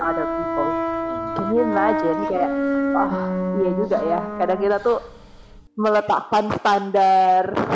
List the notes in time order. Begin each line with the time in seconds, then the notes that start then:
0.00 E4
1.54 D#4
2.33 C#4
3.09 F#3
3.89 G#3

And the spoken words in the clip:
other people. Hmm. Can you imagine kayak ah iya juga ya. Kadang kita tuh meletakkan standar